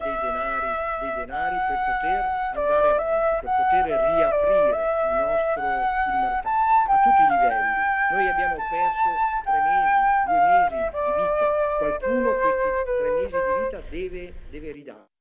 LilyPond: \new Staff \with { instrumentName = "flute" } { \time 4/4 \tempo 4 = 140 e''2. fis''4~ | fis''2 d''4 e''4 | fis''4 e''4 d''4 e''4~ | e''4 fis''2 a''4 |
g''4 f''8 g''2~ g''8 | a''2 g''2 | f''4 e''8 d''2~ d''8 | c''2 b'4 c''4 | }